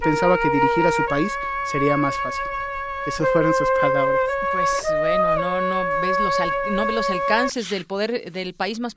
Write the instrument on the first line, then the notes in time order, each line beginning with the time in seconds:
flute
0.00 A#4
1.07 C#5
3.21 C5
4.27 C#5
4.83 D#5
5.36 C#5